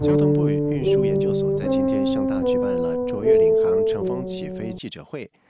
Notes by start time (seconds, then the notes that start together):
0.00 D3
0.82 G3
1.62 C4
2.41 B3
3.23 A3
3.98 F#3